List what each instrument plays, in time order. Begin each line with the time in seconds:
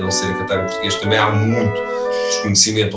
0.00 tuba B3, trombone D4, horn F#4, trumpet D5
0.52 tuba C#4, trombone E4, horn A4, trumpet E5
1.01 tuba D4, trombone D4, trumpet F#5
1.22 trombone C#4
1.49 tuba G#3, trombone B3, horn B4, trumpet E5
2.04 trumpet D5